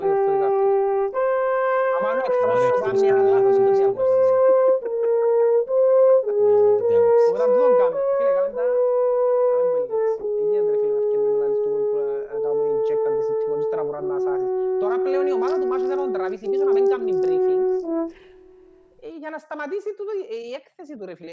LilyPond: \new Staff \with { instrumentName = "horn" } { \time 4/4 \tempo 4 = 106 g'2 c''2 | b'4 g'2 c''4~ | c''8 ais'4. c''4 gis'4 | ais'4 b'4 cis''4 b'4~ |
b'4. a'8 gis'2~ | gis'4.~ gis'16 a'2~ a'16~ | a'8. fis'2.~ fis'16~ | fis'4 g'4 fis'4. e'8 | }